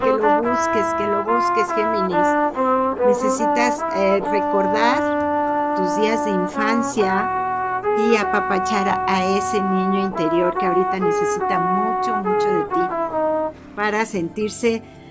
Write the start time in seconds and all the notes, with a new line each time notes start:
0.00 C4
0.22 D4
0.43 E4
1.27 F4
1.68 E4
2.11 D4
2.54 C4
2.97 B3
3.18 C4
3.37 D4
3.78 E4
4.23 D4
6.53 C#4
6.99 F#4
7.83 G#4
8.21 F#4
10.14 E4
10.55 F#4
11.00 G#4
11.40 F#4
12.24 G#4
12.70 F#4
12.90 E4
13.10 D#4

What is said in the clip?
que lo busques, que lo busques, Géminis. Necesitas eh, recordar tus días de infancia, y apapachar a ese niño interior que ahorita necesita mucho, mucho de ti para sentirse